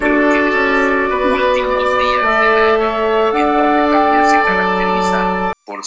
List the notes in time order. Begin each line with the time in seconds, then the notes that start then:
0.00 D4 F#4 A4 D5
0.53 C#4
1.09 B3 B4
1.70 D5
2.21 A3 A4 E5
2.79 C#5
3.31 D4 D5 F#5
3.92 G5
4.42 F#3 A5